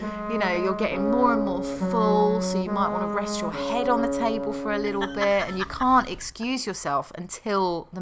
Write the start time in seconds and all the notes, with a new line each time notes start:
0.00 G#3
0.89 C#3
1.79 F#3
2.65 G#3
3.51 C#3